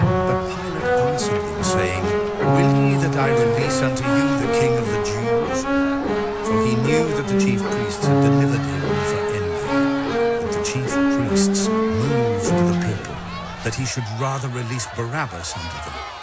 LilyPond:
\new Staff \with { instrumentName = "double bass" } { \time 4/4 \tempo 4 = 149 fis2 b4 gis4 | fis4 gis4 cis2 | ais4 c'4 cis'4 ais4 | gis4 ais8 c'8 cis'4 gis4 |
a4 ais8 gis8 g4 gis4 | cis2 gis2 | cis'4 ais4 gis4 cis'4 | g4 a4 ais4 f4 | }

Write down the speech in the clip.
But Pilate answered them, saying, Will ye that I release unto you the King of the Jews? For he knew that the chief priests had delivered him for envy. But the chief priests moved the people, that he should rather release Barabbas unto them.